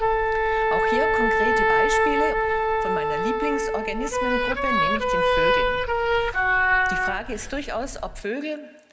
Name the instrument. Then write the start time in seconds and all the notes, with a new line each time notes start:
oboe
0.00 A4
4.11 B4
4.55 C#5
4.99 B4
5.87 A#4
6.33 F#4